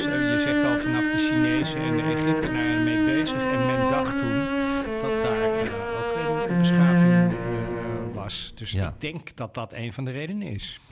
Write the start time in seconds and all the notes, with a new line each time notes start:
0.00 D4
0.81 D#4
1.61 D#3
2.45 D#4
3.26 C4
4.07 C#4
4.85 A3
5.68 A#3
6.49 F3
7.32 A#2